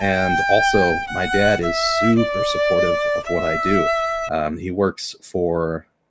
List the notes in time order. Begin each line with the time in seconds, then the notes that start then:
0.00 G5
1.07 F#5
1.62 E5
2.16 D5
3.25 E5